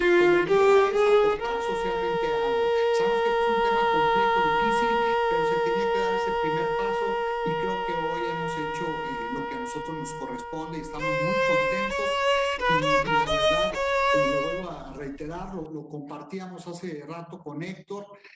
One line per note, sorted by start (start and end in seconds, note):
0.00 0.46 F4
0.47 0.92 G4
0.92 1.38 G#4
1.39 10.99 A#4
10.99 11.90 C5
11.90 12.58 C#5
12.59 12.81 B4
12.81 13.04 C#5
13.05 13.26 A#4
13.26 13.72 D#5
13.73 14.65 C#5